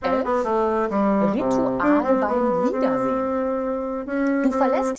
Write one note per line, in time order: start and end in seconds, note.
0.01 0.24 C4
0.24 0.44 B3
0.44 0.89 A3
0.90 1.35 G3
1.38 1.82 C3
1.82 2.03 D4
2.03 2.26 C4
2.27 2.71 B3
2.71 4.06 C4
4.06 4.50 C#4
4.50 4.95 C4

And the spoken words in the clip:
11. Ritual beim Wiedersehen. Du verlässt